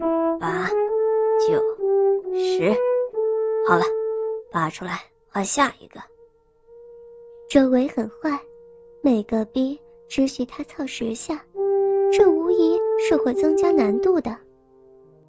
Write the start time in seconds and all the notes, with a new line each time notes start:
0.00 E4
0.45 F#4
0.67 G#4
0.88 A4
1.79 G4
2.23 F#4
2.66 B4
3.13 A4
4.46 A#4
11.54 G4
12.45 A4
13.33 G4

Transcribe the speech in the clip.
八、九、十，好了，拔出来换下一个。周围很坏，每个逼只许他操十下，这无疑是会增加难度的。